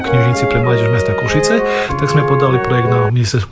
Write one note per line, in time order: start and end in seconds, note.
0.00 0.33 A#3
0.00 0.65 C#4
0.00 1.26 C#5
0.00 0.31 F#5
0.32 0.64 G#3
0.32 0.63 F5
0.63 1.25 F#3
0.63 1.26 A#4
0.63 1.86 D#5
1.25 1.87 G#3
1.25 1.57 G#4
1.25 1.87 C5
1.57 1.87 F#4
1.87 2.49 C#3
1.87 2.49 F4
1.87 2.49 G#4
1.87 3.10 C#5
2.49 2.80 F#3
2.49 3.10 F#4
2.49 2.80 A#4
2.80 3.10 G#3
2.80 3.10 B4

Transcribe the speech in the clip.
knižnici pre mládež mesta Košice, tak sme podali projekt na ministerstvo